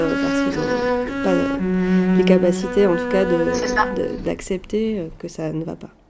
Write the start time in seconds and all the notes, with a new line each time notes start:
0.00 C#4
0.55 B3
1.08 C#4
1.58 F#3
2.61 B3